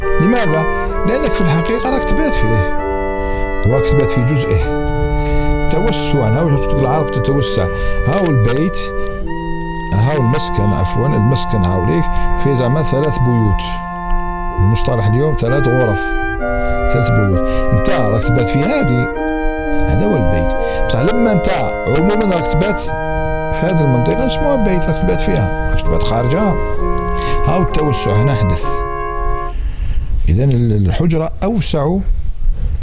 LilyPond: <<
  \new Staff \with { instrumentName = "trumpet" } { \time 4/4 \tempo 4 = 65 d''4 cis''4 d''4 e''4~ | e''4 fis''2 d''4~ | d''2 ais''4 a''4~ | a''1~ |
a''8. g''4 f''4 dis''4 f''16~ | f''8. g''2 f''4~ f''16~ | f''8. g''2.~ g''16 | c''4 cis''4 c''4 cis''4 | }
  \new Staff \with { instrumentName = "horn" } { \time 4/4 ais'4 a'2 b'4 | a'2. b'4~ | b'2 c''2~ | c''1~ |
c''4.~ c''16 d''4 c''4 ais'16~ | ais'4.~ ais'16 c''2 ais'16~ | ais'1 | gis'1 | }
  \new Staff \with { instrumentName = "trombone" } { \time 4/4 g'8 f'8 e'4 d'2 | cis'4 d'2. | g'2. f'4~ | f'1~ |
f'8. g'2. f'16~ | f'8. dis'2. d'16~ | d'8. dis'2.~ dis'16~ | dis'4 f'4 fis'8 dis'8 f'4 | }
  \new Staff \with { instrumentName = "tuba" } { \time 4/4 g2 fis4 g4 | a4 d2 g4~ | g2 e4 f4~ | f2.~ f8. f'16~ |
f'8. e'4 b4 c'4 d'16~ | d'8. dis'8 d'8 c'8 ais8 gis4 ais16~ | ais8. dis2.~ dis16 | gis8 fis8 f8 cis8 gis4 cis4 | }
>>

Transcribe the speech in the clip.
لماذا؟ لأنك في الحقيقة راك تبات فيه. راك تبات في جزئه. توسعا هاو العرب تتوسع هاو البيت هاو المسكن عفوا المسكن هاوليك في زعما ثلاث بيوت. بالمصطلح اليوم ثلاث غرف ثلاث بيوت. انت راك تبات في هذه هذا هو البيت. بصح لما انت عموما راك تبات في هذه المنطقة اسمها بيت راك تبات فيها. راك تبات خارجها. هاو التوسع هنا حدث إذا الحجرة أوسع